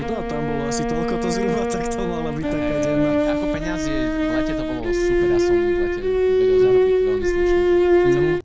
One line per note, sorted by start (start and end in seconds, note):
0.00 2.40 A#3
2.42 3.60 D4
3.60 4.80 D#4
4.84 6.01 F4
6.01 7.21 F#4
7.21 8.41 F4